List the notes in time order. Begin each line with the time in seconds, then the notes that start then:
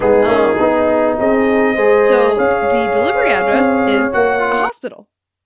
0.00 G#3 B3 D#4 G#4
0.26 A#3 C#4
0.60 B3 D#4
1.19 C4 G#4 D#5
1.74 G#3 G#4 C5
2.34 C#4 C#5 F5
3.51 C4
4.12 A#3 F#4 F#5
4.39 F4